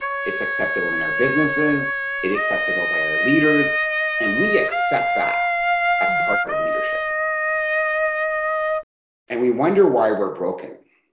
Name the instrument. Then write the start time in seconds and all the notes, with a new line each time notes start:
trumpet
0.00 C#5
2.34 D#5
4.71 F5
6.48 D#5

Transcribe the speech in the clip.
It's acceptable in our businesses. It's acceptable by our leaders, and we accept that as mm-hmm. part of leadership. And we wonder why we're broken.